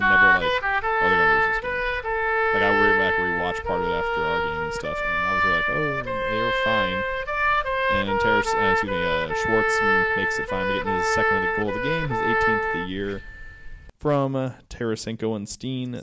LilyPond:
\new Staff \with { instrumentName = "oboe" } { \time 4/4 \tempo 4 = 149 fis'4 b'8 g'8 a'2 | b'4 a'2.~ | a'4 ais'2. | d''2. c''4~ |
c''2 d''4 c''4 | ais'4 a'4 b'4 a'4~ | a'2 b'4 a'4~ | a'4 b'4 a'2 | }